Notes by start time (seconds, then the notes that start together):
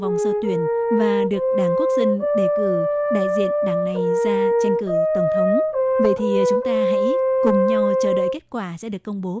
0.00 G#4
0.43 A#4
1.32 C5
2.19 D5
3.95 A#4
4.86 D#5
5.73 C5
6.18 B4
6.61 C5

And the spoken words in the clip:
vòng sơ tuyển và được Đảng Quốc dân đề cử đại diện đảng này ra tranh cử tổng thống. Vậy thì chúng ta hãy cùng nhau chờ đợi kết quả sẽ được công bố